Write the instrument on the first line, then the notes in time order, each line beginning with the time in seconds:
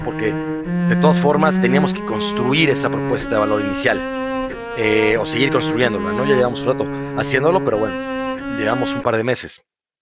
cello
0.00 D#3
0.65 F3
1.29 F#3
1.94 G#3
2.55 C#3
3.22 C#4
3.85 C4
4.52 A#3
5.15 D#3
5.82 G#3
6.45 C#3
7.73 C4
8.39 C#4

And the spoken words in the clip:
Porque de todas formas teníamos que construir esa propuesta de valor inicial eh, o seguir construyéndola, ¿no? Ya llevamos un rato haciéndolo, pero bueno, llevamos un par de meses.